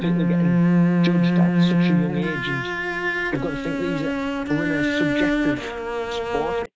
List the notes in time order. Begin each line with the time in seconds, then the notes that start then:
0.00 F3
2.22 F4
3.35 C#4
4.46 D4
5.57 A#3